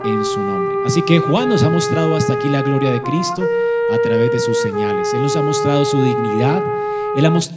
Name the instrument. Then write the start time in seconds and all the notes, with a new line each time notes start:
trombone
0.00 G4
1.35 G#4
3.03 F4
3.40 A#4
4.72 G#4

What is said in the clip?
en su nombre. Así que Juan nos ha mostrado hasta aquí la gloria de Cristo a través de sus señales. Él nos ha mostrado su dignidad, él,